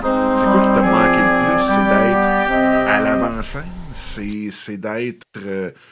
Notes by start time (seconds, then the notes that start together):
0.00 G#3 C4 D#4 C5
0.43 G3
0.81 F3 G#4 D5
1.66 G3 G4
2.07 B3
2.46 C3 C4 D#5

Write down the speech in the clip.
c'est quoi qui t'a manqué le plus? C'est d'être à l'avant-scène, c'est d'être euh,